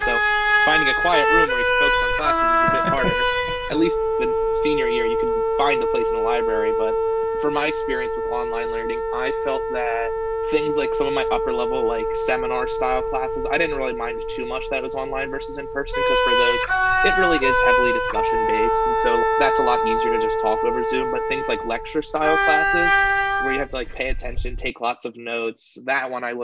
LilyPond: \new Staff \with { instrumentName = "oboe" } { \time 4/4 \tempo 4 = 81 gis'4. a'8 b'4 e'4 | b'4 a'2.~ | a'1~ | a'1~ |
a'1~ | a'4. b'4 fis'4 b'8~ | b'8 a'2.~ a'8~ | a'2 g'2 | }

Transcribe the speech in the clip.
So finding a quiet room where you could focus on classes was a bit harder. At least the senior year, you could find a place in the library. But for my experience with online learning, I felt that things like some of my upper level like seminar style classes i didn't really mind too much that it was online versus in person because for those it really is heavily discussion based and so that's a lot easier to just talk over zoom but things like lecture style classes where you have to like pay attention take lots of notes that one i will